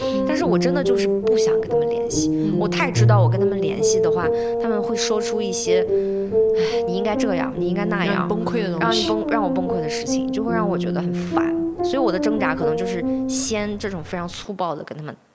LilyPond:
\new Staff \with { instrumentName = "tuba" } { \time 4/4 \tempo 4 = 143 c'4 f4 g4 a4 | ais4 dis4 f4 ais,4 | g4 a4 ais2~ | ais4. a8 g4 a4 |
ais4 c'4 f2~ | f4 f'8 e'8 d'8 c'8 ais4 | c'4 f2 e'4 | f'8 e'8 d'8 c'8 ais4 c'4 | }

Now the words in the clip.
嗯但是我真的就是不想跟他们联系，我太知道我跟他们联系的话，他们会说出一些，哎，你应该这样，你应该那样崩溃的东西，让你崩让我崩溃的事情，就会让我觉得很烦。所以我的挣扎可能就是先这种非常粗暴的跟他们